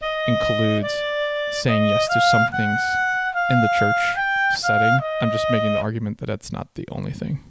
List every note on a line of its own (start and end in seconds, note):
0.01 0.82 D#5
0.82 1.65 D5
1.67 2.08 D#5
2.08 2.50 F5
2.51 3.34 F#5
3.34 4.15 F5
4.15 4.56 G5
4.62 5.00 F5
5.00 5.83 D#5